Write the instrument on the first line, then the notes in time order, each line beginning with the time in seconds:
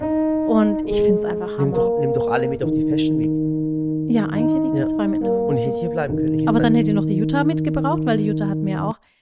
tuba
0.00 D#4
0.85 G#3
1.72 A#3
2.62 D#3
4.35 D#4
5.21 A#3
6.09 D#3